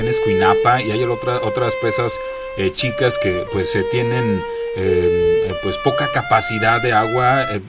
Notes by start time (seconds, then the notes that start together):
0.00 A4
0.68 C5
2.78 D5
3.46 A#4
4.83 A4
5.50 D5
6.20 F5
6.90 E5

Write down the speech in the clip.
en Escuinapa, y hay otra, otras presas eh, chicas que pues se tienen em, eh, pues poca capacidad de agua. Eh,